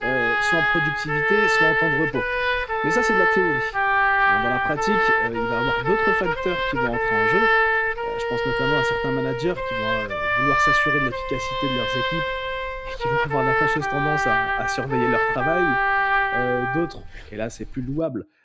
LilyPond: \new Staff \with { instrumentName = "oboe" } { \time 4/4 \tempo 4 = 113 gis'2 a'2 | b'4 a'2 g'4~ | g'4 a'4 ais'4 a'8. ais'16 | c''8. ais'16 a'2 ais'4~ |
ais'2 c''4 d''4~ | d''4 c''2.~ | c''8 ais'8 a'4 g'2 | a'4 g'2. | }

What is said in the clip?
soit en productivité, soit en temps de repos. Mais ça, c'est de la théorie. Hein, dans la pratique, il va y avoir d'autres facteurs qui vont entrer en jeu. je pense notamment à certains managers qui vont vouloir s'assurer de l'efficacité de leurs équipes et qui vont avoir la fâcheuse tendance à surveiller leur travail. Euh, d'autres, et là c'est plus louable,